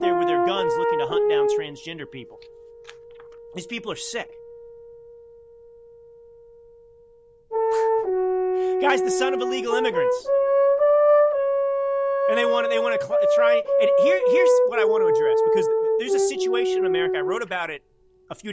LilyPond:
\new Staff \with { instrumentName = "horn" } { \time 4/4 \tempo 4 = 110 f'4 ais'4 gis'4 ais'4~ | ais'1~ | ais'1~ | ais'4.~ ais'16 a'4 fis'4~ fis'16~ |
fis'4.~ fis'16 a'8 b'8 cis''4 d''16~ | d''8. cis''2.~ cis''16 | d''4 cis''4 b'4 a'4~ | a'4. g'8 fis'2 | }